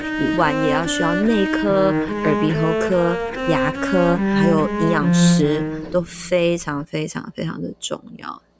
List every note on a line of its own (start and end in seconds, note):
0.00 0.41 D#4
0.41 0.83 C4
0.84 1.25 D4
1.26 1.68 D#4
1.68 2.07 D#3
2.07 2.49 G#3
2.53 2.92 A3
2.92 3.34 A#3
3.35 3.75 C4
3.75 4.16 C#4
4.16 4.58 G3
4.61 5.00 G#3
5.00 5.42 F3
5.42 5.83 D#3